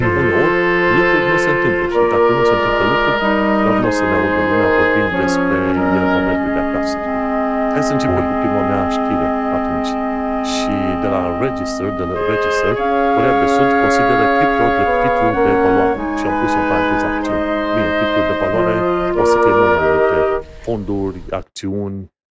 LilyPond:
<<
  \new Staff \with { instrumentName = "flute" } { \time 4/4 \tempo 4 = 94 c''2. d''4~ | d''4 dis''4 c''2 | cis''4 dis''2.~ | dis''1~ |
dis''1 | f''1 | fis''4 gis''2 dis''4~ | dis''2 d''4 dis''4 | }
  \new Staff \with { instrumentName = "oboe" } { \time 4/4 a'2. ais'4~ | ais'2 gis'2~ | gis'4 ais'4 gis'2~ | gis'1~ |
gis'2. c''4 | cis''1~ | cis''4. b'4. c''4~ | c''2 ais'2 | }
  \new Staff \with { instrumentName = "clarinet" } { \time 4/4 f'1~ | f'4 dis'2. | cis'2. c'4~ | c'1~ |
c'2. gis'4~ | gis'1 | cis'4 dis'2.~ | dis'4 f'2 g'4 | }
  \new Staff \with { instrumentName = "bassoon" } { \time 4/4 f2. ais4 | gis4 g4 gis4 dis4 | f4 fis4 gis2~ | gis1~ |
gis1 | cis'2.~ cis'16 b8. | ais4 gis2.~ | gis4 f4 ais4 dis4 | }
>>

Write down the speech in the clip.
uneori lucruri nu se întâmplă și dacă nu se întâmplă lucruri, doar nu o să ne audă lumea vorbind despre iarba verde de acasă, știi? Hai să începem Bun. cu prima mea știre atunci. Și de la Register, de la Register, Corea de Sud consideră cripto drept titluri de valoare și am pus în paranteză acțiuni. Bine, titluri de valoare pot să fie mult mai multe fonduri, acțiuni,